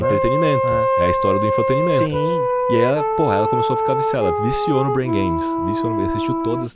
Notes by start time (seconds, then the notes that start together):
0.00 C5
2.11 B4
2.92 A4
4.15 G#4
5.00 E4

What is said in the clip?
entretenimento. É. É. a história do infotenimento. Sim. E aí, ela, porra, ela começou a ficar viciada. Viciou no Brain Games. Viciou no... Assistiu todas as